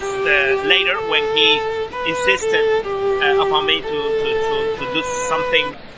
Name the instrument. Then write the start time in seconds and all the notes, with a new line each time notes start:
violin
0.00 G4
0.93 A4
1.91 B4
2.40 A4
2.83 G4
3.83 A4
4.77 B4